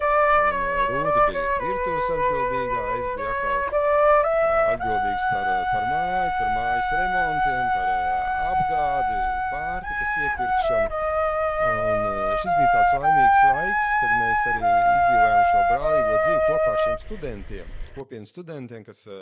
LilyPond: \new Staff \with { instrumentName = "flute" } { \time 4/4 \tempo 4 = 113 d''4 cis''4 d''8 cis''8 b'4~ | b'2 cis''4 d''4 | e''4 fis''2.~ | fis''1~ |
fis''2~ fis''8 gis''4 fis''8 | e''8 dis''2. f''8~ | f''8 g''4 gis''2 f''8~ | f''4.~ f''16 dis''2~ dis''16 | }